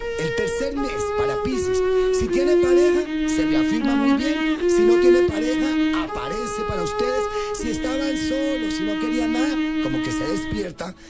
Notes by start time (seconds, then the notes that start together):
0.00 A#4
0.76 G#4
1.51 F#4
2.29 F4
3.06 D#4
3.80 C#4
4.18 D#4
4.60 F4
5.29 D#4
6.08 G#4
7.59 D#4